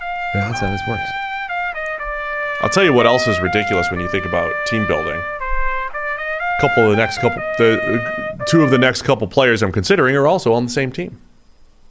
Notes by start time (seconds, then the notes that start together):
0.00 F5
0.51 G5
1.48 F5
1.74 D#5
1.99 D5
2.97 D#5
3.44 F5
3.95 D5
5.40 C5
5.93 D5
6.17 D#5
6.39 F5
6.92 G5
7.16 F5
7.37 D#5
8.39 D5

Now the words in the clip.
Yeah, that's how this works. I'll tell you what else is ridiculous when you think about team building. A couple of the next couple, the two of the next couple players I'm considering are also on the same team.